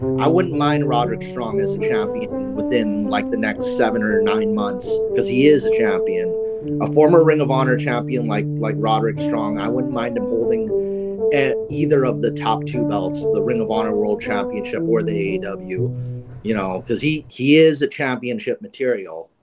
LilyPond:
\new Staff \with { instrumentName = "tuba" } { \time 4/4 \tempo 4 = 118 c4 d4 fis4 g8 a8 | b8 c'8 d'4 c'4 b4 | a4 b8 a8 g4 a4~ | a4 d2.~ |
d2 d'4. cis'8 | b8 a8 g4 a4 d4~ | d4 d'4 a4 ais4 | b4 e4 fis4 b,4 | }